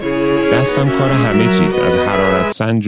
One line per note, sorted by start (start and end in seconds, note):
0.00 0.42 C#3
0.00 0.64 E4
0.00 0.86 G#4
0.00 0.85 C#5
0.42 0.63 C#4
0.65 0.86 B3
0.65 0.84 D#4
0.84 1.07 A#3
0.84 1.26 C#4
0.84 1.07 F#4
0.84 1.70 E5
1.09 1.30 G#3
1.09 1.30 G#4
1.26 1.70 F#3
1.26 2.10 F#4
1.26 1.73 A#4
1.70 2.13 B3
1.70 2.52 B4
1.70 2.10 D#5
2.10 2.35 A#3
2.10 2.52 G#4
2.10 2.52 E5
2.35 2.52 G#3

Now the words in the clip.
دستم کار همه چیز از حرارت سنج